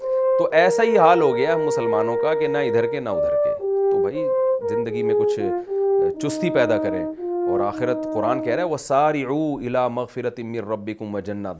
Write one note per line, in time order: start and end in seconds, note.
0.00 0.50 C5
0.50 3.07 A#4
3.08 3.59 D5
3.59 4.10 G4
4.13 4.61 C5
4.61 4.86 A#4
4.87 5.38 G#4
5.38 5.64 F4
5.66 6.14 G4
6.14 7.16 D#4
7.17 7.69 F4
7.69 8.71 D#4